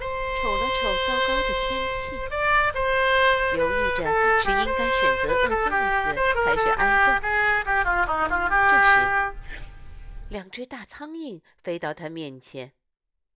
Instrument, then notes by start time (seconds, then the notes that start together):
oboe
0.00 C5
2.30 D5
2.74 C5
3.58 B4
4.04 A4
4.44 G4
4.65 C5
5.27 B4
5.49 A4
5.70 G4
6.16 C5
6.34 A#4
6.55 A4
6.77 G4
7.22 G#4
7.65 G4
7.84 F4
8.07 D#4
8.29 F4
8.49 G4